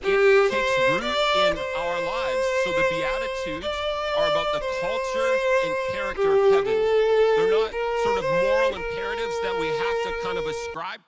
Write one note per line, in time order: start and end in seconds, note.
0.03 0.49 G4
0.49 1.00 C5
1.01 1.52 D5
1.55 3.60 C5
3.62 4.60 D5
4.60 6.14 C5
6.16 6.65 G4
6.65 7.67 A4
7.72 8.21 A#4
8.21 8.72 C5
8.75 10.74 A#4